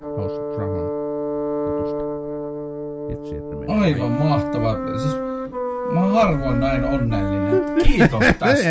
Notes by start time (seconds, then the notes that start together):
0.00 D3
3.96 D4
4.69 C4
5.51 B3
6.28 C#4
7.08 D4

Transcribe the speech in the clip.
House of Dragon jutusta. Itse, että Aivan näin. mahtava. Siis Mä oon harvoin näin onnellinen. Kiitos tästä.